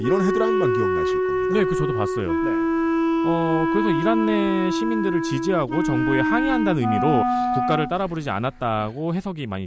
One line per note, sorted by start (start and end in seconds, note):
0.00 2.25 F#4
2.25 5.64 E4
5.68 6.78 D#4
6.78 7.91 B3